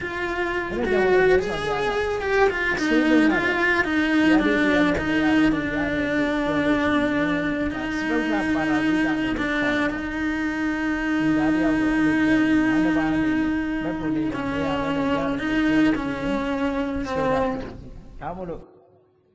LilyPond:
\new Staff \with { instrumentName = "cello" } { \time 4/4 \tempo 4 = 109 f'4. fis'4 gis'4. | g'8 f'8 dis'4 f'4 dis'4 | d'4 dis'4 d'2~ | d'2 dis'2~ |
dis'4 d'4 dis'2~ | dis'1~ | dis'2 cis'2 | dis'4 cis'2 c'4 | }